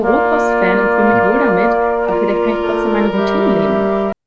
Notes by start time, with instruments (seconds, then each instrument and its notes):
0.00 clarinet A#3, bassoon A#3, oboe F4, flute D5
2.08 clarinet F4, oboe A#4
2.61 bassoon A3
3.10 bassoon G3, clarinet G4, flute E5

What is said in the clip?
Rohkost-Fan und fühle mich mhm. wohl damit, aber vielleicht kann ich trotzdem meine Routinen leben.